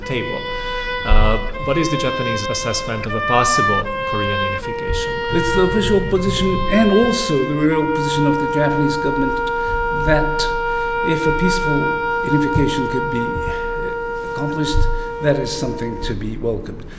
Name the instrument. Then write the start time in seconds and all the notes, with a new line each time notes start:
oboe
0.01 B4
1.52 C5
3.08 D5
3.84 C5
4.61 A#4
6.15 C5
7.70 A#4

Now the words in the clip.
table. Uh, what is the Japanese assessment of a possible Korean unification? It's the official position and also the real position of the Japanese government that if a peaceful unification could be accomplished, that is something to be welcomed.